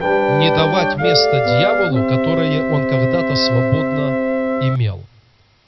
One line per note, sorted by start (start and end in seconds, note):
0.00 0.99 G3
0.00 0.97 D4
0.00 0.71 B4
0.00 0.95 G5
0.71 0.95 C#5
0.97 1.44 A3
0.97 4.76 G4
0.97 1.92 D5
0.97 1.93 F5
1.44 1.89 B3
1.89 4.75 C4
1.89 4.76 C5
1.89 4.76 E5